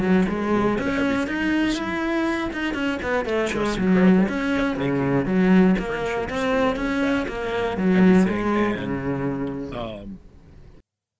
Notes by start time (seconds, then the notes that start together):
0.00 F#3
0.29 G#3
0.78 C#4
1.27 D#4
1.74 E4
2.52 D#4
2.74 C#4
3.02 B3
3.25 A3
3.52 G#3
3.77 F#3
4.28 C#4
4.76 C#3
5.25 F#3
5.78 A#3
6.29 C4
6.75 C#4
7.28 A#3
7.77 F#3
8.28 G#3
8.75 C#3